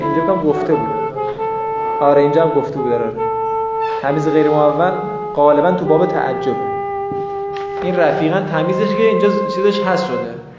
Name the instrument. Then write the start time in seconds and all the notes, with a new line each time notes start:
saxophone
0.00 E4
0.47 F#4
0.68 A4
1.12 G#4
1.36 A4
2.70 G#4
3.13 A4
4.03 G#4
5.40 A4
5.81 G4
8.51 C5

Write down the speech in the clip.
اینجا بگم گفته بود. آره اینجا هم گفته بود. آره تمیز غیر معول غالبا تو باب تعجبه. این رفیقا تمیزش که اینجا چیزش هست شده.